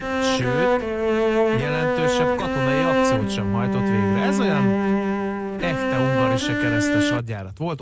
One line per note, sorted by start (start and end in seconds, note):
0.00 0.40 C4
0.43 0.80 B3
0.80 1.60 A3
1.60 2.40 B3
2.40 3.19 C4
3.19 5.59 G3
5.61 6.40 C4
6.40 7.19 D4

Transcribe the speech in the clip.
sőt, jelentősebb katonai akciót sem hajtott végre. Ez olyan echte ungarise keresztes hadjárat volt.